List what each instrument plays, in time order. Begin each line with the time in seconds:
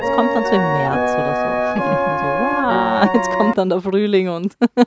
0.00 tuba A#3, trombone C#4, horn C#5, trumpet A#5
0.44 trombone F#4
0.91 tuba B3, horn D#5, trumpet G#5
1.77 tuba C#4, trombone F4, horn C#5
2.68 tuba F#3, trombone F#4, trumpet A#5
3.13 trombone F4